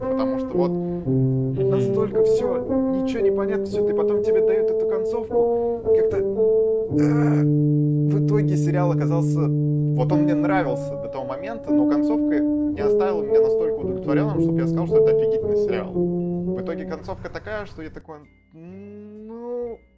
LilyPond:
\new Staff \with { instrumentName = "tuba" } { \time 4/4 \tempo 4 = 113 c'4 f4 c4 g4 | a8 b8 c'4 g4 gis4 | a2 ais4 a8 g8 | a4 d2.~ |
d2. d'4 | cis'2 d'2 | gis4 a4 fis8 d8 e4 | a4 gis8 fis8 f4 fis4 | }